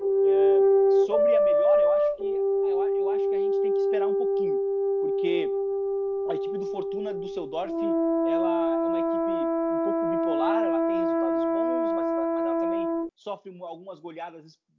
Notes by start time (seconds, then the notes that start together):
0.00 G4
1.10 D5
2.19 G4
7.64 E4